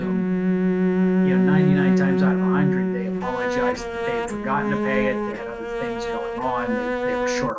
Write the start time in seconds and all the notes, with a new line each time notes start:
0.00 F#3
3.21 B3
3.75 A#3
4.28 G#3
5.35 A#3
6.42 B3